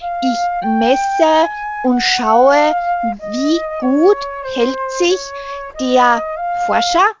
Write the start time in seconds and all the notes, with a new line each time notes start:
0.00 F5
0.62 G5
1.23 G#5
1.89 F#5
2.50 F5
3.19 D#5
3.82 C#5
4.42 C5
5.08 C#5
5.74 D#5
6.36 F5